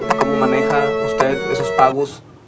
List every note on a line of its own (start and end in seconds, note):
0.00 1.27 A3
0.00 1.29 A4
0.00 1.92 C#5
0.00 1.29 E5
1.27 1.92 F#3
1.27 1.92 A#4
1.27 1.61 F#5
1.62 1.92 E5